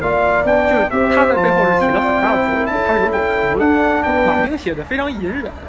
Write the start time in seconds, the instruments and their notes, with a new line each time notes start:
0.00 tuba A#3, trombone F4, horn D5, trumpet F5
0.44 tuba B3, trombone D4, trumpet G5
0.90 tuba C4, trombone G4, horn C5, trumpet E5
1.34 tuba F3, trombone F4, trumpet A5
1.80 tuba C4, trumpet G5
2.02 horn D5
2.25 trombone E4, horn C5
2.47 horn A#4
2.66 tuba C#4, horn A4, trumpet A5
3.12 trumpet G5
3.58 trombone D4, tuba D4, trumpet F#5
4.03 tuba B3, horn B4, trumpet G5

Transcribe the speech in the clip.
就是他在背后是起了很大的作用，他是有所图的。马丁写的非常隐忍，